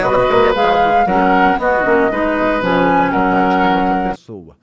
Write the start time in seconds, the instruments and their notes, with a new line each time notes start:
0.00 bassoon B3, clarinet F#4, oboe B4, flute D#5
0.30 bassoon A#3
0.54 bassoon G#3, clarinet G#4, flute F5
1.05 bassoon F#3, clarinet C#4, oboe A#4, flute F#5
1.58 bassoon B3, clarinet B3, oboe F#4, flute D#5
1.84 bassoon A#3, clarinet C#4
2.10 bassoon G#3, clarinet D#4, oboe B4
2.61 bassoon F3, clarinet C#4, flute G#5
3.11 bassoon F#3, oboe A#4, flute F#5